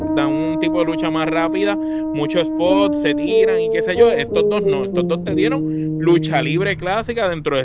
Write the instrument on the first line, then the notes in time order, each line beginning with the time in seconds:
tuba
0.00 D#4
2.66 D4
3.27 A3
3.95 A#3
4.30 G#3
4.61 G3
4.92 F3
5.27 D#3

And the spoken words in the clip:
dan un tipo de lucha más rápida, muchos spots, se tiran y qué sé yo. Estos dos no, estos dos te dieron lucha libre clásica dentro de